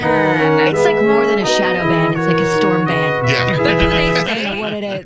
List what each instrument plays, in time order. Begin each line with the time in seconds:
0.00 tuba D#3, trombone D#4, horn B4, trumpet F#5
0.36 trombone C#4, horn A#4
0.70 tuba G#3, trombone B3, horn G#4, trumpet E5
1.04 trombone C#4
1.42 tuba B3, trombone D#4, horn F#4, trumpet D#5
1.78 tuba E3, trombone E4, horn G#4
2.14 trombone F#4, horn A#4, trumpet C#5
2.51 tuba D#3
2.85 tuba C#3, horn B4, trumpet D#5
3.21 tuba B2, trumpet E5
3.38 trumpet D#5
3.57 tuba E3, trombone G#4, trumpet E5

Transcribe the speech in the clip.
Man. It's like more than a shadow ban. It's like a storm ban. Yeah. But do they I don't know say what it is.